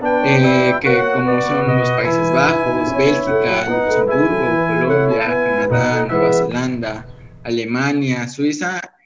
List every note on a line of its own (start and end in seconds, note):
0.00 0.81 B3
0.00 0.41 D4
0.00 0.19 B4
0.00 0.84 G5
0.19 0.39 C#5
0.41 0.83 E4
0.41 0.82 D5
0.83 1.24 A#3
0.83 2.03 F#4
0.83 1.23 C#5
0.83 1.24 F#5
1.24 1.64 B3
1.24 2.85 B4
1.24 1.66 D5
1.64 2.04 B2
1.64 2.03 D#5
2.03 2.45 E3
2.03 3.65 E4
2.03 3.25 G#5
2.47 2.64 E4
2.64 2.84 D#4
2.85 3.04 C#4
2.85 3.66 C#5
3.04 3.24 B3
3.25 3.47 A3
3.25 4.07 F#5
3.47 3.66 F#3
3.66 3.87 B3
3.66 4.07 D#4
3.66 4.28 B4
3.87 4.07 A3
4.07 4.27 G#3
4.07 5.69 E4
4.07 4.88 G#5
4.28 4.47 F#3
4.28 4.48 A4
4.47 4.85 E3
4.47 4.69 B4
4.71 4.86 G#4
4.85 5.25 A3
4.85 5.27 C#5
4.85 5.08 F#5
5.09 5.19 G#5
5.19 5.65 B3
5.19 5.28 A5
5.28 5.89 B4
5.28 5.69 G#5
5.69 6.09 B2
5.69 6.10 D#4
5.69 6.08 F#5
5.90 6.10 A4
6.08 6.49 E3
6.08 6.50 B3
6.08 6.52 G#4
6.08 6.48 E5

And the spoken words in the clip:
eh, que como son los Países Bajos, Bélgica, Luxemburgo, Colombia, Canadá, Nueva Zelanda, Alemania, Suiza